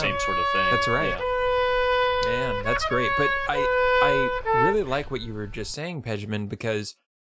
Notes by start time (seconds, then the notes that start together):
0.00 C#5
1.18 B4
2.64 C#5
2.80 D#5
2.90 C#5
3.53 B4
4.45 A4